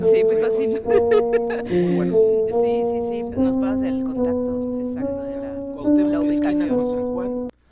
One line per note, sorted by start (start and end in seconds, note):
0.00 0.83 A3
0.85 1.68 A#3
1.69 2.11 F3
2.11 2.50 A3
2.50 3.34 A#3
3.36 4.16 C4
4.16 4.99 B3
4.99 5.82 C#4
5.84 6.67 D4
6.69 7.50 B3